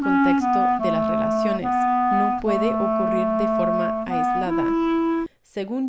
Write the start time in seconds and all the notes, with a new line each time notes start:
0.00 C#4
0.39 B3
0.78 A3
1.60 B3
2.44 A3
4.06 B3
4.46 E4